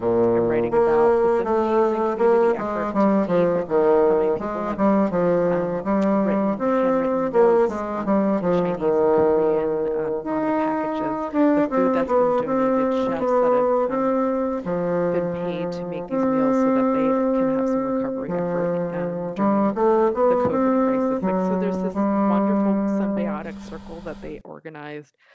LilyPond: \new Staff \with { instrumentName = "bassoon" } { \time 4/4 \tempo 4 = 82 ais,4 ais4 a4 ais8 gis8 | g8 f8 dis4 gis8 g8 f4 | g4 c'4 ais8 gis8 g8 f8 | dis2 dis'4. d'8 |
c'8 b8 c'4 b4 c'4 | f2 c'2~ | c'4 f4. g8 a8 b8 | c'4 fis4 g2 | }